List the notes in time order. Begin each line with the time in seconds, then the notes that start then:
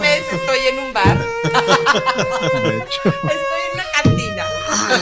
0.00 C5
0.94 A#4
1.90 C5
2.86 C#5
3.82 D#5